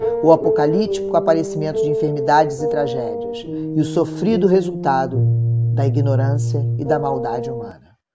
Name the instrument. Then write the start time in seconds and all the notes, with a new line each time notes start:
tuba
0.00 A#3
0.42 A3
0.85 G3
1.71 A3
2.59 A#3
3.43 D#3
4.31 F3
5.12 A#2
6.85 A#3